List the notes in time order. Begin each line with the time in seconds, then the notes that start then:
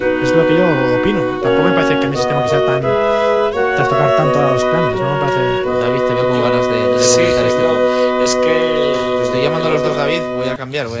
0.00 B3 D#4 F#4 B4
1.40 A#3 C#4 C#5
2.13 B3 D#5
2.47 A#3 F#4
2.80 G#3 G#4 B4 E5
3.52 A#3 F#4 C#5 F#5
3.90 E5
4.21 B3 D#5
4.61 B4
4.93 F#3 A#4 C#5
5.63 B3 B4 D#5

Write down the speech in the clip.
Es lo que yo opino. Tampoco me parece que cambie el sistema que sea tan. Tras tocar tanto a los planes, ¿no? Me parece. David, te veo con Yo- ganas de, de Sí, comentar este no, tema. es que el- Te estoy llamando a los dos otro- David, voy a cambiar, voy